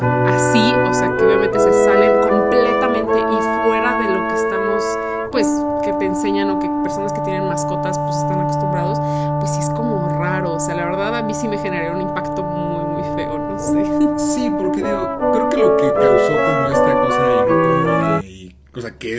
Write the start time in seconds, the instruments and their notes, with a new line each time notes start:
0.00 tuba B2, trombone D4, horn F#4, trumpet B4
0.73 tuba B3
1.17 tuba A3, trombone C#4
1.50 tuba G#3, trombone B3, horn E4, trumpet E5
2.28 trumpet D5
3.04 tuba A3, trombone A3, trumpet C#5
4.54 trombone E4, horn A4
5.31 tuba D4, trombone D4, trumpet F#5
6.84 tuba D3
13.65 tuba D4
14.81 tuba C#4, trombone E4
15.18 tuba B3, trombone D4, horn D5
15.55 tuba A3, trombone C#4
15.94 tuba G#3, trombone B3, trumpet E5
16.30 tuba A#3, trombone C#4, horn C#5
16.70 tuba B3, trombone D4, trumpet D5
17.08 trombone F#4, horn B4
17.45 tuba E3, trombone G4, trumpet C#5
17.80 trombone C#4, horn A#4, trumpet D5
18.01 horn G#4, trumpet E5